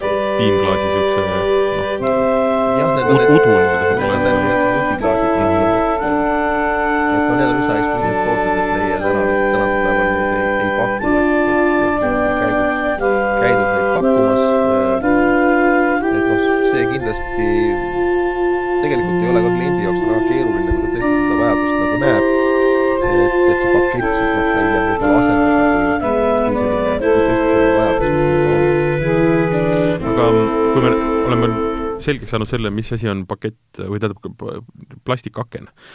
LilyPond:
<<
  \new Staff \with { instrumentName = "clarinet" } { \time 4/4 \tempo 4 = 60 d''2 e''4 fis''4 | g''4 e''4 fis''2 | a''4 g''2 a''4 | g''4 f''4 e''4 f''4 |
g''4 a''2.~ | a''4 ais''2 a''4 | g''4 f''4 e''8 d''8 c''4 | b'2 a'2 | }
  \new Staff \with { instrumentName = "saxophone" } { \time 4/4 b'2 c''2 | b'4 a'2.~ | a'4 b'2 d''4~ | d''4 b'4 c''4 b'4 |
c''1~ | c''4 d''4 c''2 | a'2 b'4 a'4~ | a'4 gis'4 e'2 | }
  \new Staff \with { instrumentName = "viola" } { \time 4/4 g'2. a'4 | d'4 e'4 d'2~ | d'2. f'4 | d'4 g'2 f'4 |
g'4 f'2.~ | f'2 g'4 f'4 | e'4 d'4 b4 e'4 | f'4 e'8 d'8 c'2 | }
  \new Staff \with { instrumentName = "tuba" } { \time 4/4 g2 c'4 a4 | b4 cis'4 d'2 | fis4 g2 d'4 | b4 g4 c'4 d'4 |
e'4 f'2 f4 | e'4 d'4 e'4 f'4 | cis'4 d'4 gis4 a4 | d4 e4 a2 | }
>>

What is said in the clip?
piimklaasi niisuguse noh, jah, need on need udu nii-öelda sinna klaasi peale. Need on nutiklaasid mm, -hmm. tähendab, et et noh, need on üsna eksklusiivsed tooted, et meie täna, tänasel päeval neid ei, ei paku, et, et jah, meil on küll käidud, käidud neid pakkumas, ehm, et noh, see kindlasti tegelikult ei ole ka kliendi jaoks väga keeruline, kui ta tõesti seda vajadust nagu näeb, et, et see pakett siis noh, ka hiljem võib-olla asendada, kui, kui selline, kui tõesti selline vajadus nüüd nii-öelda on. aga kui me oleme selgeks saanud selle, mis asi on pakett või tähendab plastikaken